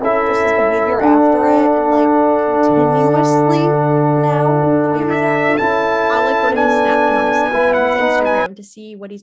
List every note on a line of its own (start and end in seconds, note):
0.00 0.97 C#4
0.00 0.99 E4
0.00 7.52 A4
0.00 0.98 E5
0.98 5.58 D4
0.98 2.68 D4
0.98 5.09 F#5
2.68 4.62 D3
4.63 5.59 D4
5.09 5.57 E5
5.57 6.52 C#4
5.57 6.53 E4
5.57 6.54 A5
6.52 8.46 B3
6.52 7.50 D4
6.52 7.73 G#5
7.52 7.99 E4
7.52 8.46 B4
7.73 8.21 F#5
7.99 8.46 D#4
8.24 8.46 G#5